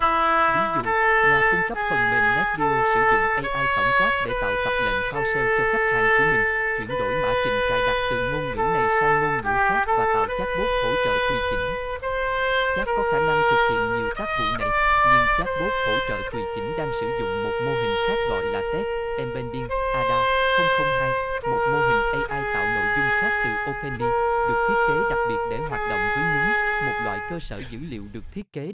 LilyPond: \new Staff \with { instrumentName = "oboe" } { \time 4/4 \tempo 4 = 70 e'4 a'4 gis'4 a'4 | cis''4 b'4 a'2 | b'2 a'4 g'8 a'8 | b'2 c''4 ais'4~ |
ais'8 dis''8 d''4 c''4 ais'4~ | ais'2. c''4~ | c''4 ais'4 gis'2 | ais'2 gis'2 | }